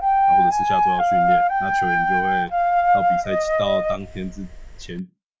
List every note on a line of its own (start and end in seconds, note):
0.00 0.50 G5
0.50 0.98 G#5
0.98 1.48 F5
1.48 2.48 G5
2.50 3.24 F5
3.24 3.99 D#5